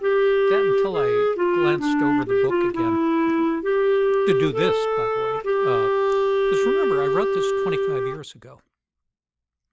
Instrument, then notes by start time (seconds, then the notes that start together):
clarinet
0.00 G4
0.90 G#4
1.36 F4
1.78 D4
2.26 G4
2.48 F4
2.73 E4
3.62 G4
4.52 A4
5.43 G4